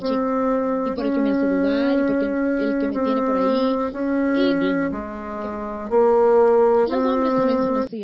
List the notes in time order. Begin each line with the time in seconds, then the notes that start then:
0.00 C4
0.97 C#4
2.93 C4
3.93 C#4
4.91 G#3
5.89 A#3
6.88 C4